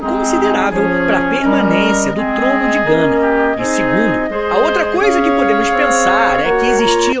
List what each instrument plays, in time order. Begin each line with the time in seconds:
0.00 bassoon G#3, clarinet C4, oboe D#4, flute G#4
0.70 bassoon F3, clarinet C#4, oboe G#4, flute C#5
1.43 bassoon G3, oboe A#4, flute D#5
2.13 bassoon G#3, clarinet C4, oboe G#4
2.84 bassoon A#3, clarinet C#4
3.21 oboe G4
3.57 bassoon C4, clarinet D#4, oboe G#4
4.29 bassoon G#3, clarinet G#4, oboe C5
4.99 bassoon C#4, oboe C#5, flute F5
5.72 bassoon C4
6.42 bassoon A#3, clarinet F#4, flute F#5
6.77 clarinet F4, flute A#5